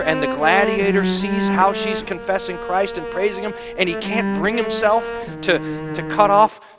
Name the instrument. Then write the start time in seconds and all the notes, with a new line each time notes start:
cello
0.00 C4
0.38 A3
0.81 F#3
1.20 G3
1.62 A3
2.03 A#3
3.86 A3
4.03 G3
4.46 A3
4.86 A#3
5.26 D#3